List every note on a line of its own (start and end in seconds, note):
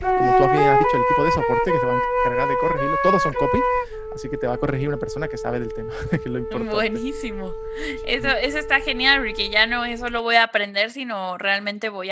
0.02 0.56 F#4
0.56 0.83 G#4
0.83 1.38 B4
1.38 1.66 A#4
1.66 2.76 B4
2.76 3.31 C#5
3.34 3.84 B4
3.84 10.17 A4